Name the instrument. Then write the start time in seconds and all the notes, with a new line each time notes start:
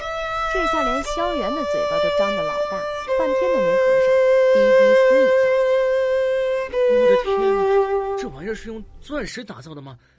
violin
0.00 E5
1.05 D5
3.07 C5
6.72 B4
7.24 G4